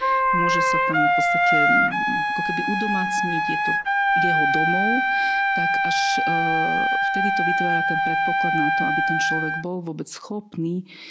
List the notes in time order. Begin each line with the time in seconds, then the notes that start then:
0.00 C5
0.93 F5
1.90 G#5
3.84 G5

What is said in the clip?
môže sa tam v podstate ako keby udomácniť, je to jeho domov, tak až e, vtedy to vytvára ten predpoklad na to, aby ten človek bol vôbec schopný